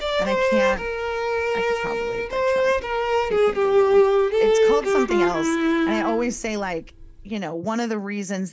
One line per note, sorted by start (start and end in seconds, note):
0.00 0.25 D5
0.25 0.76 C5
0.77 2.29 A#4
2.30 2.81 C5
2.82 3.31 A#4
3.31 3.55 G#4
3.55 4.31 G4
4.31 4.82 A4
4.84 5.08 G4
5.08 5.33 F4
5.33 6.35 E4